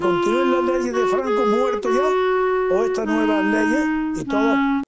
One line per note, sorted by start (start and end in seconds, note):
0.00 0.90 F4
0.90 1.20 F#4
1.23 1.82 G#4
1.82 3.02 F#4
3.02 4.23 D#4
4.25 4.83 C#4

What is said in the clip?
continúen las leyes de Franco muerto ya? ¿O estas nuevas leyes? Y todos